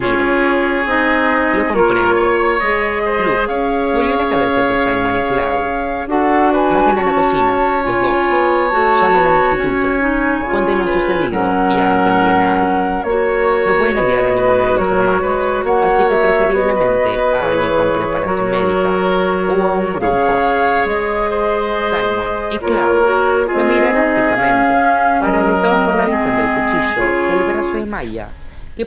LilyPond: <<
  \new Staff \with { instrumentName = "flute" } { \time 4/4 \tempo 4 = 69 cis''4 dis''4 cis''4 dis''4 | f''2. fis''8 gis''8 | a''4 gis''4 a''4 gis''4~ | gis''4 fis''2 cis''4 |
dis''4 cis''4 fis''8 e''8 dis''4 | cis''2. f''4 | dis''2 cis''4 dis''4 | f''4 dis''2 cis''4 | }
  \new Staff \with { instrumentName = "oboe" } { \time 4/4 gis'2 ais'8 cis''4 c''8 | cis''2. a'8 b'8 | cis''1~ | cis''8 b'8 ais'2 cis''4~ |
cis''8 b'8 ais'8 b'8 cis''4~ cis''16 b'8.~ | b'4 ais'2 cis''4~ | cis''8 c''4. ais'4 gis'4~ | gis'4 ais'4 gis'2 | }
  \new Staff \with { instrumentName = "clarinet" } { \time 4/4 f'4 dis'4 f'4 gis'4~ | gis'2. fis'4~ | fis'4 f'4 fis'4. dis'8 | f'4 cis'2 fis'4~ |
fis'1 | gis'4 fis'2 gis'4~ | gis'2 f'8 fis'8 f'8 dis'8 | cis'4. c'16 ais16 c'4 f'4 | }
  \new Staff \with { instrumentName = "bassoon" } { \time 4/4 cis'4 c'4 ais4 gis4 | cis'2. d'4 | cis'4. b8 a8 b8 cis'4 | cis4 fis2 ais4 |
b4 fis8 gis8 ais4 b4 | e4 fis2 cis4 | gis2 ais4 c'4 | cis'4 fis4 gis4 cis4 | }
>>